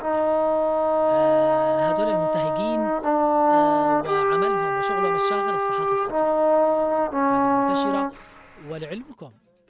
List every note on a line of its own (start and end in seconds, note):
0.00 3.02 D#4
3.02 4.04 D4
4.05 6.08 G4
6.09 7.10 D#4
7.10 8.12 C#4